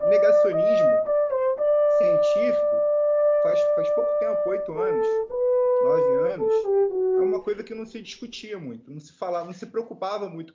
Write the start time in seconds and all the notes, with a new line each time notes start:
0.00 D5
0.52 D#5
1.05 D5
1.30 C5
1.58 D5
4.74 A4
5.30 B4
6.38 A4
6.63 G4
6.90 F#4